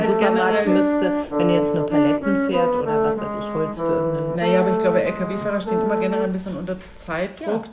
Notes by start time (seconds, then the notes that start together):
0.00 A3
0.63 D4
1.30 D3
1.89 D4
2.20 C#4
2.51 B3
2.84 A3
3.15 G#3
3.76 E3
4.39 A3
5.03 G#3
5.64 A3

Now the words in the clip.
halt Supermarkt müsste, wenn er jetzt nur Paletten fährt oder was weiß ich, Holz für irgendeinen. Naja, aber ich glaube, LKW-Fahrer stehen immer generell ein bisschen unter Zeitdruck, Ja.